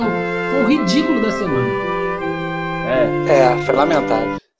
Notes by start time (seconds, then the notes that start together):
0.00 F3 A4 C5 F5
0.72 C4 G4 E5
1.45 G3 B4 D5
1.82 F3
2.17 E3 C5 G5
2.92 D3 F4 F5
3.65 G3 D4 B4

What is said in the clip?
o, foi o ridículo da semana. É, É, foi lamentável.